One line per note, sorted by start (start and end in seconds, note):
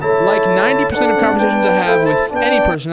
0.00 0.93 A3
0.00 0.92 E4
0.00 0.92 C#5
0.00 0.91 A5
0.91 1.15 D4
0.91 1.85 D4
0.91 1.36 A4
0.91 1.37 F#5
1.15 1.38 C4
1.36 1.85 B3
1.36 1.83 B4
1.36 2.05 G5
1.83 2.31 A3
1.83 2.29 E4
1.83 2.29 C5
2.05 2.28 A5
2.29 2.75 B3
2.29 2.75 D4
2.29 2.75 D5
2.29 2.75 G5